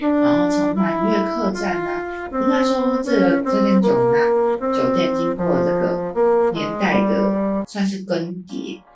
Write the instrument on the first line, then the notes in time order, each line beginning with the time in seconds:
bassoon
0.00 D4
0.75 E4
1.53 F4
2.30 C4
3.04 C#4
3.44 C4
3.81 A#3
4.59 C4
5.37 F3
6.14 A#3
6.53 G#3
6.89 G3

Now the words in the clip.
然后从满月客栈呢，应该说这个这间酒呢酒店经过这个年代的。算是更迭，